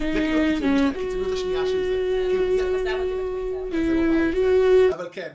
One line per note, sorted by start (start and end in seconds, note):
0.00 0.61 D#4
0.61 0.92 C#4
0.94 3.72 F#4
3.72 4.33 E4
4.33 4.92 F#4